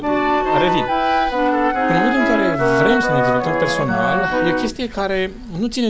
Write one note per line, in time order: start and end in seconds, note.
0.00 0.43 D4
0.00 0.88 F#4
0.00 0.44 D5
0.00 0.87 A5
0.44 0.87 D#4
0.44 0.66 C5
0.66 1.52 B4
0.87 1.30 E4
0.87 1.29 E4
0.87 1.30 G5
1.29 1.72 B3
1.29 1.75 D4
1.29 2.14 F#5
1.52 1.73 A4
1.72 2.15 C4
1.72 2.15 D#4
1.72 2.58 G#4
2.14 2.58 C#4
2.14 2.56 E4
2.14 2.99 E5
2.56 3.00 A#3
2.56 2.98 C#4
2.56 3.43 F#4
2.99 3.63 B3
2.99 3.42 B3
2.99 3.39 D#5
3.39 3.84 E3
3.39 3.86 G#4
3.39 4.24 C#5
3.65 3.74 A#3
3.74 3.84 G#3
3.87 4.27 F#3
3.87 4.28 A#3
3.87 4.72 F#4
4.27 4.70 B2
4.27 4.71 D#4
4.27 4.73 B4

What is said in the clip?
revin. În momentul în care vrem să ne dezvoltăm personal, e o chestie care nu ține